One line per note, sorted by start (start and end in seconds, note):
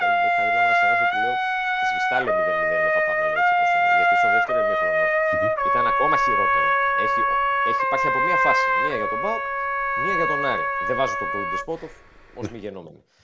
0.00 1.11 F5
1.11 2.22 F#5
2.26 3.35 D#5
3.35 4.46 F5
4.47 5.57 D#5
5.57 7.78 C#5
7.78 8.89 C5
8.90 11.68 C#5